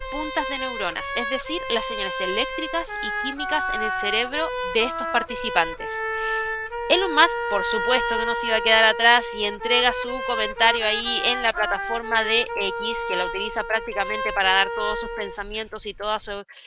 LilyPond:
\new Staff \with { instrumentName = "oboe" } { \time 4/4 \tempo 4 = 125 c''2 cis''4 c''4~ | c''2 gis'4 fis'4~ | fis'4 b'4 e'4 b'4 | a'2 ais'2~ |
ais'1 | a'8 b'8 c''4 ais'8 gis'8 g'4 | f'8 g'8 a'4 ais'2~ | ais'4 c''4 ais'2 | }